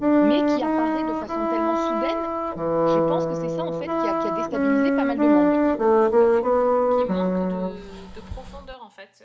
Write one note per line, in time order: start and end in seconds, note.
0.00 0.61 D4
0.61 1.25 D#4
1.28 2.55 E4
2.55 3.84 E3
3.85 4.50 E4
4.50 5.15 C#4
5.16 5.78 D4
5.78 6.10 A3
6.11 6.41 A#3
6.41 7.06 B3
7.08 7.72 F#3